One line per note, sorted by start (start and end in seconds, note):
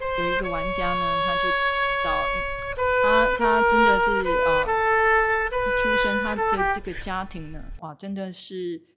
0.00 0.42 C5
0.43 2.75 C#5
2.77 3.39 B4
3.39 4.24 A#4
4.24 4.66 B4
4.66 5.50 A4
5.51 6.36 B4
6.37 6.57 A4
6.57 6.78 G4